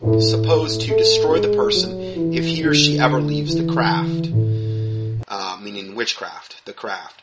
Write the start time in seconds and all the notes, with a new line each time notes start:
0.03 A2
0.88 A3
1.32 G#3
1.74 F#3
2.15 E3
2.62 D3
3.47 E3
4.32 A2